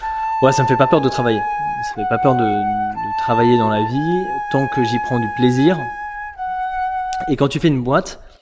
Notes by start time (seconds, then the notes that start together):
0.00 A5
0.95 G#5
1.95 F#5
2.95 A5
3.91 G#5
6.34 F#5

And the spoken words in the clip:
ouais, ça me fait pas peur de travailler. Ça fait pas peur de, de travailler dans la vie tant que j'y prends du plaisir. Et quand tu fais une boîte,